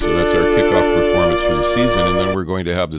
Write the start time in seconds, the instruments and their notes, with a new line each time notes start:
0.00 cello D4, viola F4, violin A4 D5
1.19 cello A#3, violin D5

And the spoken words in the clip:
So that's our kickoff performance for the season, and then we're going to have the